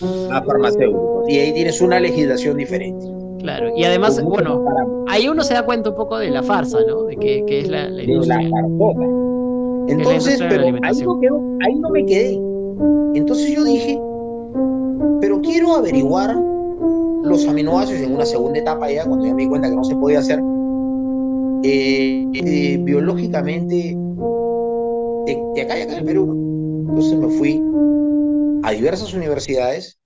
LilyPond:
\new Staff \with { instrumentName = "tuba" } { \time 4/4 \tempo 4 = 67 fis8 gis8 ais4 b4 fis4 | ais4 b4 cis'4 b8 a8 | gis8 fis8 e4 b2~ | b4~ b16 g4 d'4 ais8.~ |
ais16 c'8 d'8 e'8 c'8 f'8 e'8 d'8 c'16~ | c'16 ais4 c'2~ c'8.~ | c'4 f2 ais4~ | ais4 dis4 dis'4 d'4 | }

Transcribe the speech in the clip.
Más farmacéuticos. Y ahí tienes una legislación diferente. Claro, y además, bueno, ahí uno se da cuenta un poco de la farsa, ¿no? De que, es la, la industria. De la farsota. Entonces, pero ahí no, ahí no me quedé. Entonces yo dije, pero quiero averiguar los aminoácidos en una segunda etapa ya, cuando ya me di cuenta que no se podía hacer, eh, eh, biológicamente de, acá y acá en el Perú. Entonces me fui a diversas universidades